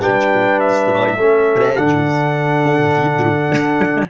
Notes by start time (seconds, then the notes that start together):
0.00 G3 D4 B4 G5
0.59 E5
1.16 A3 C#4 A4
1.75 D3 D4 F#5
3.48 D4